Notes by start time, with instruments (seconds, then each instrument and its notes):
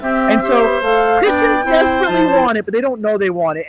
0.00 bassoon C4, clarinet C4, oboe G4, flute E5
0.42 clarinet G4, oboe C5
0.62 bassoon B3
0.81 bassoon A3, clarinet A4, flute F5
1.23 bassoon B3, clarinet D4, oboe D5, flute G5
1.62 bassoon C4, clarinet E4, oboe C5
2.05 bassoon F3, clarinet F4, flute A5
2.28 clarinet E4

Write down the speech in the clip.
And so Christians desperately want it, but they don't know they want it.